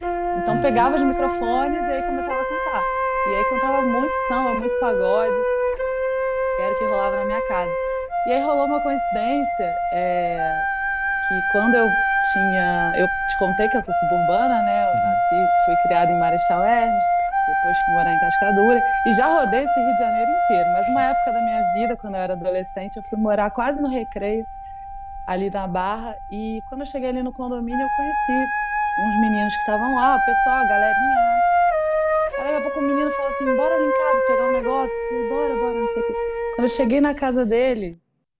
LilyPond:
\new Staff \with { instrumentName = "flute" } { \time 4/4 \tempo 4 = 52 f'2 c''2 | b'4 c''2 f''4~ | f''4 g''2. | f''2. g''4~ |
g''4 f''2 g''4~ | g''1 | gis''2 g''4 f''8 dis''8 | cis''4 c''4 ais'2 | }